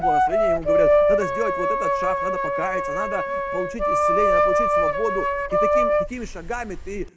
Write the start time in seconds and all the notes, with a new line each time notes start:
0.00 F#5
0.29 E5
0.65 D5
1.19 C#5
3.78 D5
4.91 C#5
5.50 D5